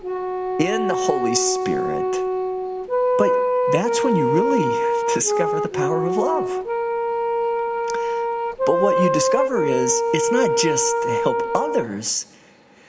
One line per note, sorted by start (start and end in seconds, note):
0.00 2.86 F#4
2.87 3.82 B4
3.82 5.21 A#4
5.21 5.68 G#4
5.68 6.63 F#4
6.64 8.55 A#4
8.58 9.50 C5
9.50 11.87 A#4